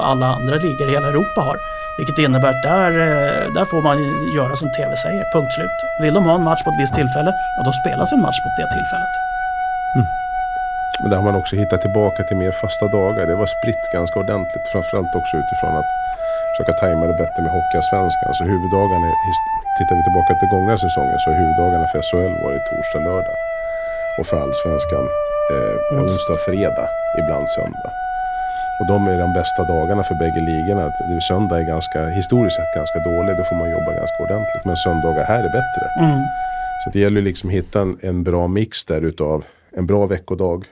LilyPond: \new Staff \with { instrumentName = "flute" } { \time 4/4 \tempo 4 = 52 dis''2 e''4 cis''4 | e''4. fis''16 g''16 fis''2~ | fis''2 e''2~ | e''4 fis''4 e''4 fis''4 |
a''4 g''4 fis''4 e''4~ | e''4 d''2 e''4 | fis''1 | e''2 fis''2 | }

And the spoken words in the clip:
alla andra ligor i hela Europa har. Vilket innebär att där, eh, där får man göra som tv säger, punkt slut. Vill de ha en match på ett visst tillfälle, ja då spelas en match på det tillfället. Mm. Men där har man också hittat tillbaka till mer fasta dagar. Det var spritt ganska ordentligt, framförallt också utifrån att försöka tajma det bättre med Hockeyallsvenskan. Så huvuddagarna, tittar vi tillbaka till gångna säsongen så har huvuddagarna för SHL varit torsdag, lördag. Och för allsvenskan eh, onsdag, fredag, ibland söndag. Och de är de bästa dagarna för bägge ligorna. Söndag är ganska, historiskt sett ganska dålig, då får man jobba ganska ordentligt. Men söndagar här är bättre. Mm. Så det gäller liksom att hitta en, en, bra mix där utav en bra veckodag